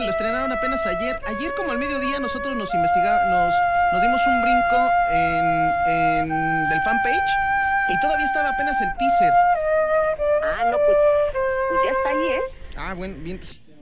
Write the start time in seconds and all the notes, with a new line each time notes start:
0.00 E5
1.22 C#5
2.68 F5
6.28 G5
8.96 F5
9.55 D#5
10.17 D5
10.39 D#5
10.57 F5
10.71 D5
11.33 C5